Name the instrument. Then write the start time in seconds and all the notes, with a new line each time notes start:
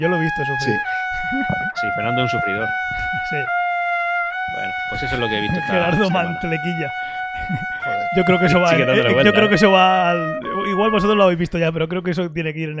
trumpet
0.00 G#5
0.85 F#5
1.75 F5
2.59 F#5
3.46 F5
4.31 F#5
5.18 G#5
6.09 F#5
7.81 F5
8.68 D#5
10.43 C#5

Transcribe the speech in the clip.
Yo lo he visto sufrir. Sí, Fernando es un sufridor. Sí. Bueno, pues eso es lo que he visto esta Gerardo semana. Mantlequilla. Joder. Yo creo que eso va. En- eh, vuelta, yo creo ¿eh? que eso va. al- igual vosotros lo habéis visto ya, pero creo que eso tiene que ir en